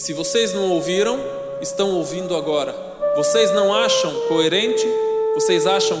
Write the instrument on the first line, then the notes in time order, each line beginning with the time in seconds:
horn
0.00 C#5
2.98 D5
3.73 C5
4.12 A#4
4.50 A4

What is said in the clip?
se vocês não ouviram, estão ouvindo agora, vocês não acham coerente? Vocês acham